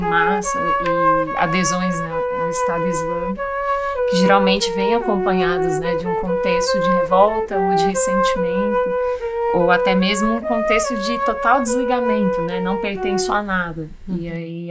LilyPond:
\new Staff \with { instrumentName = "flute" } { \time 4/4 \tempo 4 = 144 gis'4 cis''4 c''4 cis''4~ | cis''4 b'2. | cis''4. b'4. ais'4 | fis'2 b'8 a'8 b'4 |
c''4 b'8 a'8 g'4 c''4 | b'2 ais'4 b'4 | cis''4 dis''4 cis''2 | b'2 ais'4 fis'4 | }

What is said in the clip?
massa e adesões né, ao Estado Islâmico, que geralmente vêm acompanhados, né, de um contexto de revolta ou de ressentimento, ou até mesmo um contexto de total desligamento, né? Não pertenço a nada. Uhum. E aí,